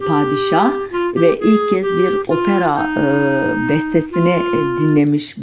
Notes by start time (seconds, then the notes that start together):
0.00 G4
0.90 F4
1.14 G4
1.38 G#4
1.80 G4
2.27 F4
2.72 D#4
4.10 F4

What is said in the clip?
padişah ve ilk kez bir opera e, bestesini dinlemiş